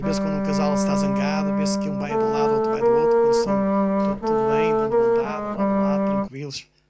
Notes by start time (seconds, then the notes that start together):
0.01 G3
2.08 A3
2.79 A#3
3.45 G3
4.21 A3
4.89 A#3
5.23 G#3
5.56 G3